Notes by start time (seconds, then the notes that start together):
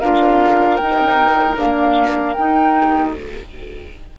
0.00 D4 F4 A#4 F5
0.76 D#4 G5
1.56 A#3 D4 F5
2.32 D#4 G5
2.38 D#4